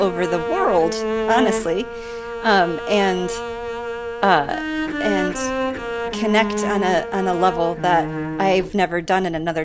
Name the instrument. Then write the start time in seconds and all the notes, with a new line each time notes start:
cello
0.00 A#3
0.81 A3
1.61 A#3
4.49 D#4
4.91 D4
5.33 C4
5.77 A#3
6.12 G#3
6.98 A#3
7.76 D#3